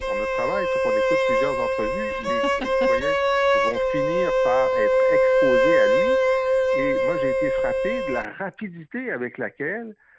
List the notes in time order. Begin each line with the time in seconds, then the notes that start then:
0.00 C5
2.23 C#5
2.64 C5
3.01 C#5
3.73 C5